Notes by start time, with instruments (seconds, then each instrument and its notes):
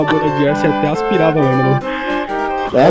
0.00 bassoon D3, clarinet F#4, oboe D5, flute A5
0.26 oboe C5
0.44 bassoon G3, clarinet D4, oboe B4, flute G5
0.90 bassoon A3, clarinet A4, oboe C5, flute F#5
1.35 bassoon B3, clarinet G4, oboe D5, flute G5
1.58 bassoon G3, clarinet F4
1.79 bassoon C4, clarinet D#4, oboe C5, flute G#5
2.02 bassoon D4, clarinet F4
2.26 bassoon D#4, clarinet G4, oboe A#4, flute G5
2.49 oboe C5